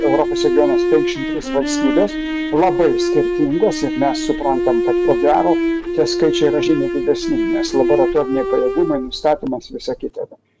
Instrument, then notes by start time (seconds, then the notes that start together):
viola
0.00 E4
0.22 F4
1.15 D#4
1.43 C4
1.61 D4
2.08 D#4
2.57 F4
3.50 D#4
4.42 F4
5.34 E4
5.84 F4
7.22 E4
7.70 F4
8.15 G4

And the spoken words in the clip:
Europos regionas 503 valstybės labai skirtingos ir mes suprantam, kad ko gero tie skaičiai yra žymiai didesni, nes laboratoriniai pajėgumai, nustatymas, visa kita